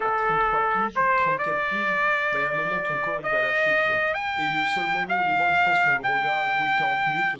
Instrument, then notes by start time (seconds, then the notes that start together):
trumpet
0.00 A4
0.95 C5
1.38 D5
3.22 D#5
4.14 G5
5.09 F5
6.02 G5